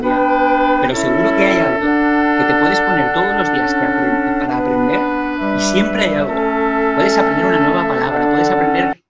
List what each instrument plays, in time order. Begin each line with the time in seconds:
0.00 bassoon B3, clarinet D4, oboe B4, flute G5
0.90 bassoon C#4, clarinet E4, oboe A4, flute E5
1.75 clarinet D4, bassoon D4, flute F#5
3.59 bassoon C#4
4.49 bassoon B3, oboe B4
5.37 bassoon G3, flute E5
6.26 bassoon A3, clarinet C#4, oboe A4
8.04 bassoon D3, clarinet D4, flute F#5
8.52 clarinet C#4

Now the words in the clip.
día, pero seguro que hay algo que te puedes poner todos los días que para aprender y siempre hay algo. Puedes aprender una nueva palabra, puedes aprender